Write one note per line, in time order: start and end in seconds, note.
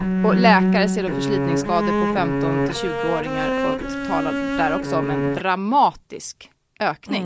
0.00 1.07 F#3
1.11 1.65 C#3
1.65 2.17 G#3
2.17 2.71 C#3
2.71 3.24 A#3
3.24 3.78 C4
3.82 4.83 C#4
4.83 5.37 C#3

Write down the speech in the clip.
Och läkare ser då förslitningsskador på 15 till 20-åringar och talar där också om en dramatisk ökning.